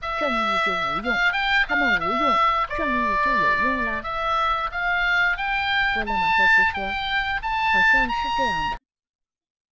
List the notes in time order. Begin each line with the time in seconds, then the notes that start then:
0.02 E5
1.03 F5
1.32 G5
1.68 F5
2.00 E5
2.69 D5
4.03 E5
4.71 F5
5.37 G5
6.06 A5
6.73 G5
7.42 A5
8.08 A#5